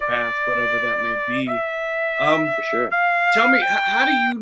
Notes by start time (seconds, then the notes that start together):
0.00 D5
1.46 E5
2.90 F5
3.61 G5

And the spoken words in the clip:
path, whatever that may be. Um, For sure. Tell me how do you